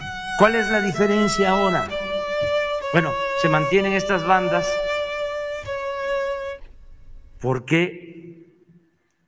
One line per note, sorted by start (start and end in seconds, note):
0.00 0.94 F#5
0.94 1.88 E5
1.89 2.81 D5
2.81 3.75 C#5
3.77 5.64 D5
5.65 6.58 C#5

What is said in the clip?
¿cuál es la diferencia ahora? Bueno, se mantienen estas bandas porque